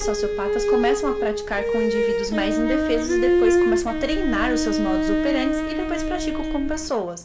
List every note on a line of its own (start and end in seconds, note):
0.00 1.52 G#4
1.56 2.31 A#4
2.31 3.08 D#4
3.08 3.85 F4
3.85 6.89 D#4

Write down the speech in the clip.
sociopatas começam a praticar com indivíduos mais indefesos e depois começam a treinar os seus modos operantes e depois praticam com pessoas,